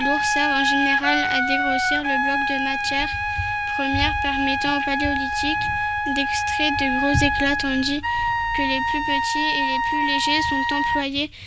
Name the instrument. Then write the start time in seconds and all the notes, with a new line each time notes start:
trumpet
0.00 G#5
1.02 F#5
2.02 G#5
8.02 A#5